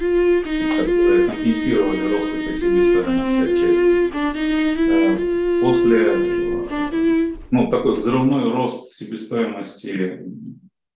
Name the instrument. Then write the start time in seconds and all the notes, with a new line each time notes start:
viola
0.00 F4
0.45 D#4
0.86 F4
1.31 D#4
2.61 F4
3.03 C4
3.45 F4
4.13 D4
4.34 D#4
4.76 E4
5.16 F4
6.70 D4
6.91 E4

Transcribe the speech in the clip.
которые компенсировали рост этой себестоимости отчасти. Э, после, э, ну, такой взрывной рост себестоимости